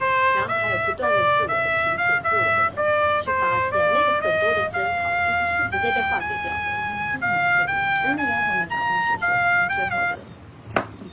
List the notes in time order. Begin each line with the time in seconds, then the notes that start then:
0.00 C5
0.48 E5
1.01 D5
1.47 E5
1.97 F5
2.23 E5
2.76 D5
3.26 C5
3.71 D5
4.21 D#5
4.73 F5
5.71 G5
6.20 G#5
7.20 F5
7.67 G5
8.17 G#5
8.69 A#5
9.21 F5
9.69 G5
9.90 F5